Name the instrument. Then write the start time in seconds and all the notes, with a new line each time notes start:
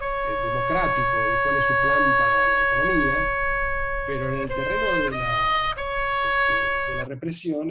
oboe
0.00 C#5
4.49 C5
5.11 D#5
5.76 C#5